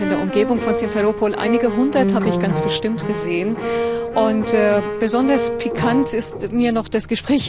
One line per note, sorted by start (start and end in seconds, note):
0.00 0.28 D4
0.28 0.55 C4
0.58 0.84 A#3
0.84 1.39 G#3
1.41 1.66 A#3
1.66 1.94 G#3
1.95 2.22 G3
2.24 2.50 F3
2.50 3.01 D#3
3.01 3.56 G#3
3.61 4.13 A#3
4.13 4.40 C4
4.43 4.71 A#3
4.72 5.22 G#3
5.22 5.77 A#3
5.78 6.33 D#3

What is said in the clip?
in der Umgebung von Simferopol. Einige hundert habe ich ganz bestimmt gesehen. Und äh, besonders pikant ist mir noch das Gespräch